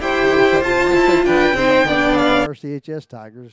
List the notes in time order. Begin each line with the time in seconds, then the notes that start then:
0.00 E4 G4 C5 G5
0.60 F4 A5
0.94 E4
1.24 D4 B4 G5
1.54 C4 D#4 C5
1.85 B3 D4 D5
2.17 F5